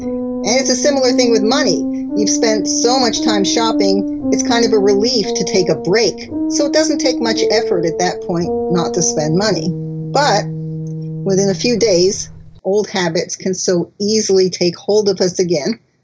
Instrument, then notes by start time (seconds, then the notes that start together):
tuba
0.00 B3
1.04 C4
2.09 D4
3.15 D#4
3.67 D4
4.22 C4
5.22 A#3
6.31 D#4
7.34 A3
8.43 A#3
9.46 D#3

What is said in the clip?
And it's a similar thing with money. You've spent so much time shopping it's kind of a relief to take a break. So it doesn't take much effort at that point not to spend money. But within a few days, old habits can so easily take hold of us again